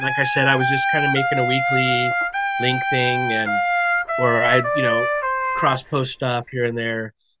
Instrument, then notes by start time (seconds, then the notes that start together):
trumpet
0.00 G#5
0.59 G5
1.15 F5
2.32 G5
3.45 F5
4.07 E5
4.63 D5
5.22 C5